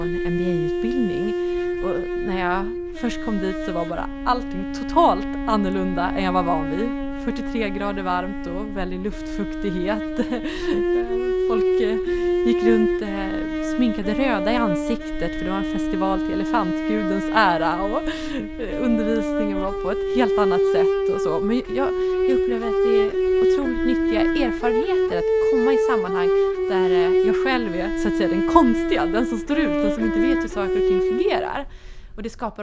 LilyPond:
\new Staff \with { instrumentName = "viola" } { \time 4/4 \tempo 4 = 61 f'2. dis'4 | cis'1~ | cis'4~ cis'16 dis'4. f'8 fis'8.~ | fis'16 f'4 dis'4 d'4 dis'8.~ |
dis'2. d'4 | g'2 fis'4 g'8 fis'8 | e'4 a'16 fis'16 a'4 g'8 fis'4 | e'2 d'8 e'8 fis'4 | }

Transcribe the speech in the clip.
en MBA-utbildning. Och när jag först kom dit så var bara allting totalt annorlunda än jag var van vid. 43 grader varmt och väldigt luftfuktighet. Eh, folk eh, gick runt eh, sminkade röda i ansiktet för det var en festival till elefantgudens ära och undervisningen var på ett helt annat sätt och så. Men jag, jag upplever att det är otroligt nyttiga erfarenheter att komma i sammanhang där jag själv är så att säga den konstiga, den som står ut, den som inte vet hur saker och ting fungerar. Och det skapar